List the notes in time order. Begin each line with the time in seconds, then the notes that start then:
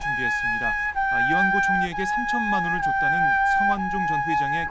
0.00 G#5
0.94 G5
1.91 G#5
2.81 G5
3.76 G#5